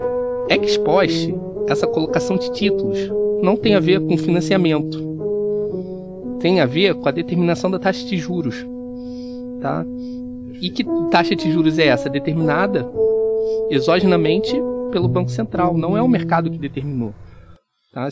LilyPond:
\new Staff \with { instrumentName = "tuba" } { \time 4/4 \tempo 4 = 116 b4 gis4 e8 fis8 gis8 ais8 | b4 g4 gis4 dis4~ | dis2 gis4 fis4 | b1~ |
b1~ | b4 e'4 dis'4 cis'4 | b4 a2 gis8 a8 | b4 b,4 e2 | }